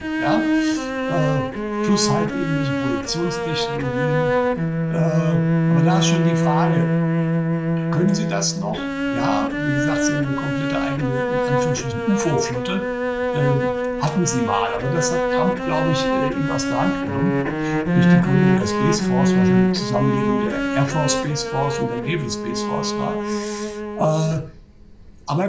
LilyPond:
\new Staff \with { instrumentName = "cello" } { \time 4/4 \tempo 4 = 79 dis'4 c'4 gis4 cis'4 | ais4 b4 e2~ | e2.~ e8 cis'8~ | cis'8 d'4 cis'4 b4 ais8~ |
ais8 b2 ais4 b8~ | b8 c'4 cis'4 cis8 dis8 f8 | fis8 gis8 fis4 gis4 cis'8 c'8 | ais4 gis2. | }